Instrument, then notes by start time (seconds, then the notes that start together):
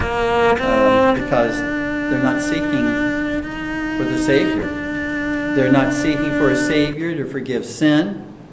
cello
0.00 A#3
0.58 C4
1.17 D4
3.43 D#4
4.62 D4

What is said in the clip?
um, because they're not seeking for the Savior. They're not seeking for a Savior to forgive sin.